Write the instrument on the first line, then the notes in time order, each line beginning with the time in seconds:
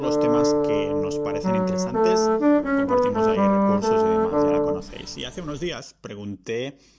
bassoon
0.00 D3
1.42 F#3
1.92 A3
2.39 D4
2.63 C#4
2.87 B3
3.13 A3
3.35 G3
3.80 A3
4.29 D3